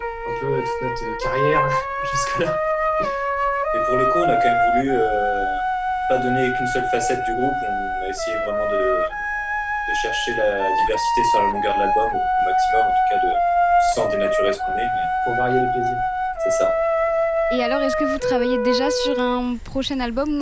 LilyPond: \new Staff \with { instrumentName = "flute" } { \time 4/4 \tempo 4 = 99 ais'2 c''4 cis''4 | dis''4 cis''4 dis''4 f''4 | fis''1~ | fis''4. e''8 dis''4 gis''4~ |
gis''4. a''8 ais''4 gis''4 | fis''2 f''4 dis''4 | fis''2. e''4~ | e''4 dis''4 b'2 | }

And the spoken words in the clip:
un peu toute notre carrière jusque-là. Et pour le coup, on a quand même voulu pas donner qu'une seule facette du groupe. On a essayé vraiment de, de chercher la diversité sur la longueur de l'album au, maximum, en tout cas, de, sans dénaturer ce qu'on est. Mais... Pour varier les plaisirs. C'est ça. Et alors, est-ce que vous travaillez déjà sur un prochain album